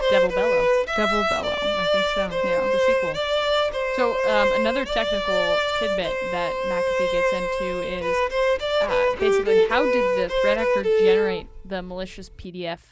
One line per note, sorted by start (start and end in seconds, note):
0.00 0.29 C5
0.29 0.86 B4
0.86 1.42 E5
1.42 2.28 D5
2.31 3.14 C5
3.14 3.71 D5
3.72 4.85 C5
4.85 5.99 D5
6.03 8.01 C5
8.01 8.29 B4
8.30 8.58 C5
8.59 8.88 D5
8.88 9.16 B4
9.19 9.45 G4
9.45 9.69 A4
9.69 10.26 B4
10.29 10.57 C5
10.57 10.83 B4
10.83 11.40 A4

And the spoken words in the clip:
Devil Bellow. Devil Bellow. I think so. Yeah. The sequel. So um, another technical tidbit that McAfee gets into is uh, basically how did the threat actor generate the malicious PDF